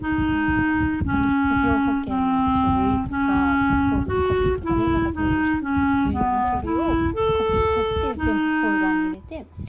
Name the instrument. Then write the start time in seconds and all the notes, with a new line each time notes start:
clarinet
0.00 D#4
1.04 C#4
2.06 C4
3.08 C#4
4.06 F#4
4.63 E4
5.13 D#4
5.61 C#4
6.12 B3
6.63 E4
7.13 A4
8.16 D#4